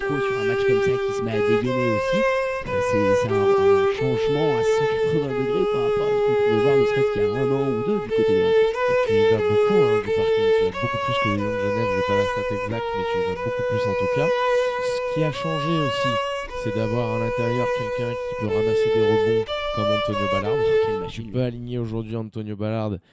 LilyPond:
\new Staff \with { instrumentName = "violin" } { \time 4/4 \tempo 4 = 91 g'2 gis'8 c''4. | b'4 g'4 a'2 | gis'1~ | gis'16 a'4 b'8 a'8 gis'4 a'8.~ |
a'16 cis''4 b'2 ais'8.~ | ais'16 b'2. cis''8.~ | cis''4 b'2. | a'4. d''4 cis''8 a'4 | }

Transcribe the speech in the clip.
sur un match comme ça qui se met à dégainer aussi. Euh, c'est un, changement à 180 degrés par rapport à ce qu'on pouvait voir ne serait-ce qu'il y a un an ou deux du côté d'Olympique. Et tu y vas beaucoup hein, du parking, tu y vas beaucoup plus que les Lions de Genève, je n'ai pas la stat exacte, mais tu y vas beaucoup plus en tout cas. Ce qui a changé aussi, c'est d'avoir à l'intérieur quelqu'un qui peut ramasser des rebonds comme Antonio Ballard. Oh, quelle machine, tu peux aligner aujourd'hui Antonio Ballard